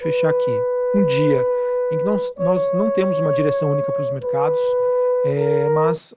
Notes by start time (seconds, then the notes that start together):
0.00 B4
2.37 C#5
4.21 B4
5.36 A#4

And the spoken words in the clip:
fechar aqui. Um dia em que nós, não temos uma direção única para os mercados, é, mas